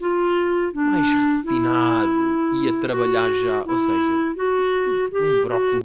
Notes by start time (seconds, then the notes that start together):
0.00 F4
0.73 D4
1.43 E4
2.89 F#4
3.65 E4
4.35 F#4
5.11 G4
5.47 F#4